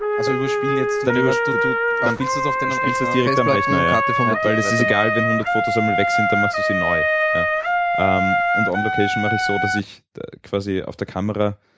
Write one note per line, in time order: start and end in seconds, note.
0.00 1.07 G#4
1.07 2.16 A#4
2.19 3.25 C5
3.25 4.33 C#5
4.33 5.42 D#5
5.45 6.53 F5
6.53 7.62 D#5
7.63 8.72 F5
8.73 9.79 F#5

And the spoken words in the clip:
Also überspielen jetzt, Dann du, übersp- du, du dann spielst du es auf deinen spielst du Rechner? es direkt am Rechner, ja. Karte vom Ja, Hotel Weil es ist egal, wenn 100 Fotos einmal weg sind, dann machst du sie neu. Ja. Ähm, und on Location mache ich so, dass ich äh, quasi auf der Kamera,